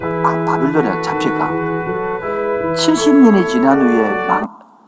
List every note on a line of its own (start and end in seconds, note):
0.00 1.10 E3
0.00 0.73 E4
0.00 0.73 G#4
0.00 2.95 B4
0.73 2.21 F#4
0.73 1.47 A4
1.10 1.47 D#3
1.47 1.84 E3
1.47 1.85 G#4
1.85 2.22 F#3
1.85 2.22 A4
2.21 2.59 G#3
2.21 3.69 E4
2.21 2.97 B4
2.60 2.97 E3
2.95 3.69 A3
2.95 4.44 A4
2.95 3.69 C#5
3.69 4.06 G#3
3.69 4.43 F#4
3.69 4.44 D5
4.08 4.44 F#3